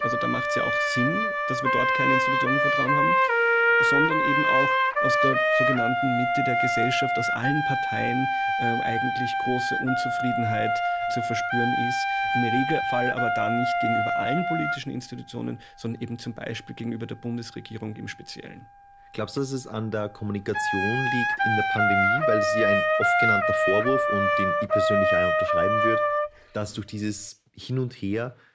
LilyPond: \new Staff \with { instrumentName = "trumpet" } { \time 4/4 \tempo 4 = 73 d''2 c''4 d''8 c''8 | ais'4 c''4 d''8 dis''8 f''4~ | f''4 g''2. | f''2 g''2 |
f''2 g''2~ | g''1~ | g''4 gis''4 g''8 f''8 dis''4 | f''8 dis''8 d''4 dis''4 d''4 | }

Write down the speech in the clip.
Also da macht es ja auch Sinn, dass wir dort kein Institutionenvertrauen haben, sondern eben auch aus der sogenannten Mitte der Gesellschaft, aus allen Parteien äh, eigentlich große Unzufriedenheit zu verspüren ist. Im Regelfall aber dann nicht gegenüber allen politischen Institutionen, sondern eben zum Beispiel gegenüber der Bundesregierung im Speziellen. Glaubst du, dass es an der Kommunikation liegt in der Pandemie? Weil es ja ein oft genannter Vorwurf und den ich persönlich auch unterschreiben würde, dass durch dieses Hin und Her,